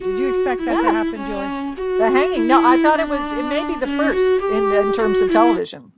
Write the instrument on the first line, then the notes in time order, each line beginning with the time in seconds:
viola
0.00 F#4
0.59 E4
1.15 C#4
1.77 F#4
2.35 E4
2.93 D4
3.84 C#4
4.12 F#4
4.39 G4
5.00 F#4
5.29 E4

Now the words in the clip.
Did you expect that yeah. to happen, Julie? The hanging? No, I thought it was. It may be the first in in terms of television.